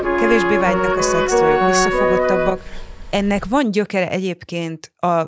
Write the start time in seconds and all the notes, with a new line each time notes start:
0.00 C#3 F4 G#4 C#5
0.64 F#3 F#4 A#4
0.94 G#3 B4
1.26 A#3 C#5 F#5
1.59 F#3
1.90 B3 D#5
2.22 B4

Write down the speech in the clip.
kevésbé vágynak a szexre, ők visszafogottabbak, ennek van gyökere egyébként a,